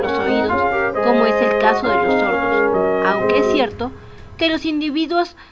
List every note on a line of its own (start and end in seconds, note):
0.00 0.22 A#3
0.00 0.26 C#4
0.00 0.48 A#4
0.00 0.48 F#5
0.26 0.48 C4
0.26 0.48 D#4
0.48 0.95 C#4
0.48 0.71 F4
0.48 0.71 G#4
0.48 0.93 F5
0.71 0.93 G4
0.71 0.91 A#4
0.91 1.82 G#3
0.91 1.61 G#4
0.91 1.81 C5
0.91 1.82 D#5
1.61 1.84 F#4
1.81 2.04 C#4
1.81 2.06 F4
1.81 2.26 G#4
1.81 2.72 F5
2.06 2.28 C4
2.06 2.29 D#4
2.26 2.49 A#3
2.26 3.17 C#4
2.26 3.16 A#4
2.49 2.72 G#3
2.72 3.17 F#3
2.72 3.62 D#5
3.17 3.66 G#3
3.17 3.62 C4
3.17 3.40 G#4
3.42 3.64 F#4